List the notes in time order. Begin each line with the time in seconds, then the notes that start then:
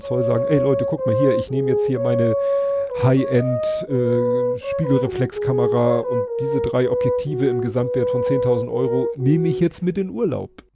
0.00 C#5
0.97 C5
1.48 G#4
1.93 C#5
2.89 B4
3.16 C#5
3.37 D#5
3.87 B4
4.61 C#5
4.83 B4
5.05 F#4
5.32 G#4
5.81 C#5
6.03 B4
6.27 A#4
6.79 B4
7.26 F#4
7.75 B4
8.69 A#4
9.18 F#4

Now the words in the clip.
Zoll sagen, ey Leute, guck mal hier, ich nehme jetzt hier meine High-End äh, Spiegelreflexkamera und diese drei Objektive im Gesamtwert von 10.000 Euro nehme ich jetzt mit in Urlaub.